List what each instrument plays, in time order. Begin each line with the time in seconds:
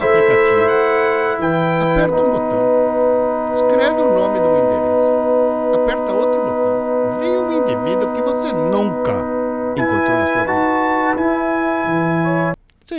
0.00 tuba A3, trombone E4, horn C5, trumpet E5
0.68 trumpet F#5
1.38 tuba E3, horn B4, trumpet G5
2.09 tuba B3, trombone D#4, trumpet F#5
9.76 tuba E4, trombone E4, trumpet G#5
10.44 tuba D#4, trombone F#4, trumpet A5
11.16 tuba E4, trombone E4, trumpet G#5
11.84 tuba E3
12.22 horn C#5